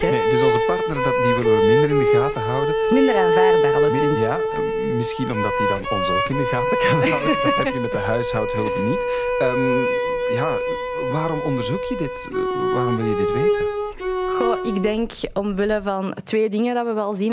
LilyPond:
\new Staff \with { instrumentName = "violin" } { \time 4/4 \tempo 4 = 129 a'2 b'4 a'4 | gis'4 a'2.~ | a'2.~ a'8 b'8~ | b'8 cis''4 b'2 cis''8~ |
cis''8 b'2.~ b'8~ | b'1~ | b'2~ b'8 fis'4. | gis'2 fis'2 | }